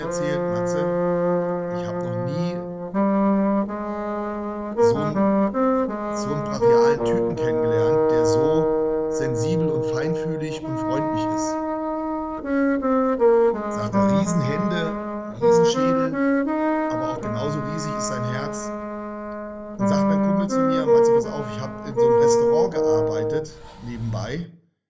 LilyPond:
\new Staff \with { instrumentName = "bassoon" } { \time 4/4 \tempo 4 = 82 f1 | g4 gis4. ais16 gis16 g8 c'8 | gis4 ais8 ais,8 dis2~ | dis2~ dis8 dis'4.~ |
dis'4 cis'8 c'8 ais8 gis8 g8 gis8~ | gis4 ais8 c'8 cis'8 dis'4 gis8~ | gis2. g4 | c'8 ais8 gis4 ais4 dis4 | }